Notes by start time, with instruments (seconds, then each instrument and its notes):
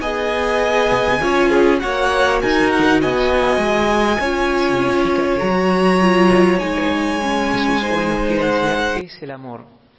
0.00 cello B3, viola G#4, violin D#5 G#5
1.21 cello C#4, viola F4, violin C#5
1.49 violin G#4
1.79 cello A#3, viola F#4, violin C#5 F#5
2.41 cello D#4, violin A#4 G#5
2.70 violin F#5
3.01 cello B3, violin D#5 G#5
3.57 cello G#3
4.19 cello C#4, viola F4, violin C#5
5.38 cello F#3, viola F#4, violin A#5
6.01 viola F4
6.58 cello G#3, viola D#4, violin G#5
7.21 viola C#4
7.80 viola D#4, violin C5
8.41 violin F#5